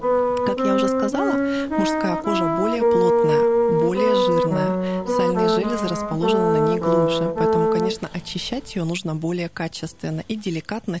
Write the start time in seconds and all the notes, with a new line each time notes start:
0.00 B3
0.56 C4
1.11 C#4
1.69 D#4
2.23 E4
2.78 A#3
3.93 B3
4.49 F#3
5.05 B3
5.34 A3
5.61 G#3
6.21 A3
6.80 E3
7.34 A3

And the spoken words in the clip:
Как я уже сказала, мужская кожа более плотная, более жирная. Сальные железы расположены на ней глубже, поэтому, конечно, очищать ее нужно более качественно и деликатно,